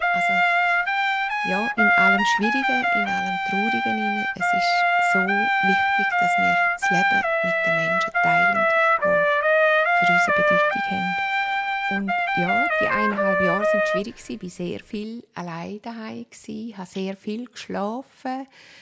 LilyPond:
\new Staff \with { instrumentName = "trumpet" } { \time 4/4 \tempo 4 = 137 f''2 g''4 gis''4 | f''4 ais''8 gis''8 g''8 f''8 g''4~ | g''2 f''2 | g''2 f''4. g''8~ |
g''8 e''2 f''4 e''8~ | e''8 d''4 dis''4 f''4 d''8~ | d''8 g''2. f''8 | g''8 f''8 dis''8 c''8 d''4 dis''4 | }